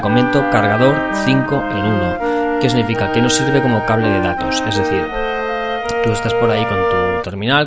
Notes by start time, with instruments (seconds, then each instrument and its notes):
0.00 bassoon B3, clarinet D4, oboe G4, flute G5
0.38 flute F5
0.75 bassoon C4, clarinet D#4, flute D#5
1.10 bassoon G3
1.43 bassoon G#3
1.49 oboe C5, flute F5
1.83 bassoon F3
2.18 bassoon A#3, clarinet D4, oboe A#4
2.91 bassoon D#3, clarinet D#4, flute G5
3.66 bassoon D#4
3.99 bassoon D4, clarinet F4
4.36 bassoon C4, clarinet D#4, oboe D#5
4.72 bassoon A#3
5.06 bassoon A3, clarinet C5, flute F#5
5.47 flute F5
5.80 bassoon A#3, clarinet A#4
6.51 oboe D5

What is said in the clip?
comento, cargador 5 en 1. ¿Qué significa? Que no sirve como cable de datos. Es decir, tú estás por ahí con tu terminal,